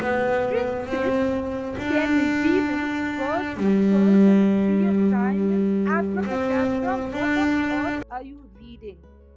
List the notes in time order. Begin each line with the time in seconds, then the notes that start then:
0.00 B3
0.86 C4
1.78 D4
3.56 G3
6.25 C4
7.12 D4